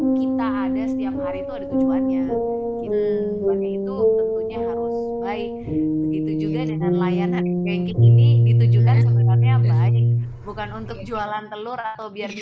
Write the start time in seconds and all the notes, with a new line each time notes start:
0.00 C4
1.14 C#4
1.70 C4
2.28 A#3
2.85 G#3
3.41 G3
3.96 A3
4.53 A#3
5.67 D#3
6.79 F3
7.96 A#2